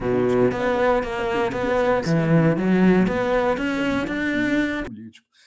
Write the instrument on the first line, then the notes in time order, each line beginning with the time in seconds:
cello
0.00 B2
0.51 B3
1.03 A#3
1.52 B3
2.05 E3
2.56 F#3
3.07 B3
3.57 C#4
4.07 D4